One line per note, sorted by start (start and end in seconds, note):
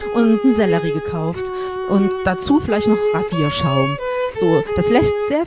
0.00 1.33 G#4
1.34 2.67 F#4
2.67 3.32 G#4
3.32 3.98 C#5
3.98 4.31 B4
4.35 4.66 A4
4.66 5.33 G#4